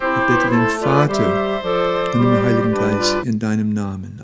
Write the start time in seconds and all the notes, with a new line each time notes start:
0.00 C4 E4 G4 C5
0.28 B3
0.50 A3 A4
0.79 F4 B4 D5
1.07 G3 G4 C5 E5
1.62 F3 A4 D5
2.17 G3 G4
2.70 G2 B4
2.96 F4